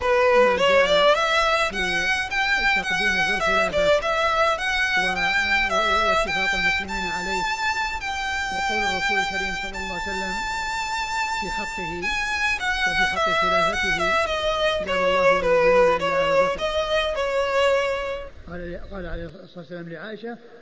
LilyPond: \new Staff \with { instrumentName = "violin" } { \time 4/4 \tempo 4 = 105 b'4 cis''8 d''8 e''4 fis''4 | g''4 fis''4 e''8 d''8 e''4 | fis''4 g''4 e''4 g''4 | a''2 g''2~ |
g''4 a''2.~ | a''4 gis''4 fis''4 e''4 | fis''8 e''8 dis''4 cis''4 b'4 | cis''4 dis''4 cis''2 | }